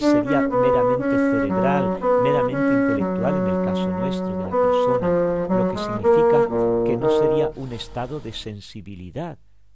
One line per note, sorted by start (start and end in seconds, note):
0.00 0.24 D4
0.24 0.49 C#4
0.49 0.98 B3
0.98 1.48 C#4
1.48 1.98 F#3
2.00 2.50 B3
2.50 2.99 C#4
2.99 4.49 F#3
4.50 5.00 B3
5.00 5.48 F3
5.48 5.73 F#3
5.74 5.99 G#3
6.02 6.48 A#3
6.48 6.98 A#2
7.00 7.50 D#3